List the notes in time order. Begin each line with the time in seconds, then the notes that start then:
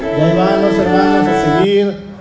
0.00 C#4 E4 A4 E5
0.84 D4 F#5
1.25 C#4 E4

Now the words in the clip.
y ahí van los hermanos a seguir